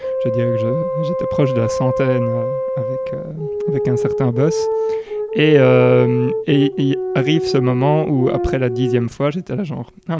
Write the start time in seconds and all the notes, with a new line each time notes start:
0.00 C5
3.36 G#4
4.32 A4
5.06 G#4
5.27 A4
6.48 G4
6.71 F#4
8.14 F4
8.61 F#4